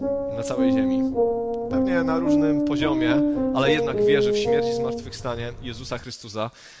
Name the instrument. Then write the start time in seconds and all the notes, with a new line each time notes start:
tuba
0.00 C#4
0.56 C4
1.14 A#3
1.70 C4
2.24 D4
2.81 D#4
3.07 D4
3.35 C4
3.64 A#3
3.92 G#3
4.44 A#3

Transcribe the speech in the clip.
na całej Ziemi. Pewnie na różnym poziomie, ale jednak wierzy w śmierć i zmartwychwstanie Jezusa Chrystusa.